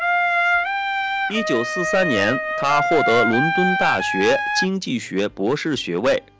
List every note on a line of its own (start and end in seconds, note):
0.00 0.65 F5
0.65 1.31 G5
1.34 2.67 D#5
2.68 3.32 F5
3.32 3.98 G5
3.98 4.65 G#5